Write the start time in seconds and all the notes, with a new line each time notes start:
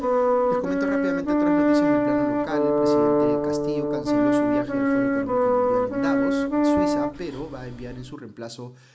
0.00 B3
0.62 C#4
1.25 D4
2.48 D3
4.04 D4
4.66 C#4
5.26 B3
5.89 C#4
6.49 D4